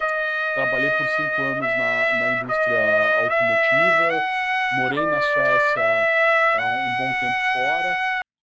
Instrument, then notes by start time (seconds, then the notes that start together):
trumpet
0.00 D#5
1.61 E5
2.48 D#5
3.29 E5
4.10 F#5
4.95 D5
5.76 E5
6.58 F#5